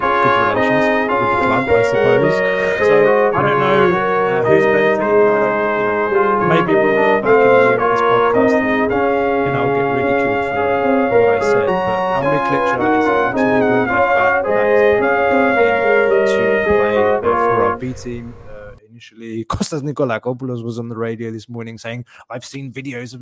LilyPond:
<<
  \new Staff \with { instrumentName = "trumpet" } { \time 4/4 \tempo 4 = 108 cis''4 dis''4 f''4. fis''8 | dis''2 cis''2 | dis''4 c''2~ c''8 cis''8 | dis''4 f''4 cis''4 dis''4 |
f''1~ | f''4 ais''4 gis''4 fis''4 | gis''8 fis''8 f''4 dis''4 f''4~ | f''4 dis''2 cis''4 | }
  \new Staff \with { instrumentName = "horn" } { \time 4/4 gis'2. cis''4~ | cis''4 c''4 gis'4 ais'4~ | ais'4 gis'2. | ais'4 c''4 ais'4. gis'8~ |
gis'2. cis''4~ | cis''2~ cis''8 b'8 ais'4 | gis'4 cis''4 c''4 cis''4~ | cis''2 c''4 ais'4 | }
  \new Staff \with { instrumentName = "trombone" } { \time 4/4 f'4 dis'4 f'4 ais'4~ | ais'4 gis'8 fis'8 f'4 fis'4 | dis'2. f'4 | dis'8 d'8 c'4 f'4 dis'4 |
cis'2. gis'4 | ais'8 gis'8 fis'4 f'4 fis'8 f'8 | dis'4 f'8 fis'8 gis'2 | ais'2 gis'8 fis'8 f'4 | }
  \new Staff \with { instrumentName = "tuba" } { \time 4/4 cis'4 c'4 cis'8 c'8 ais8 gis8 | fis4 gis4 cis4 fis4 | g4 gis2 g8 f8 | g4 a4 ais4 c'4 |
cis'4 cis4 cis'4. c'8 | ais8 gis8 fis4 cis'4 dis'8 cis'8 | c'4 cis'4 gis4 cis'8 c'8 | ais8 gis8 g4 gis4 ais4 | }
>>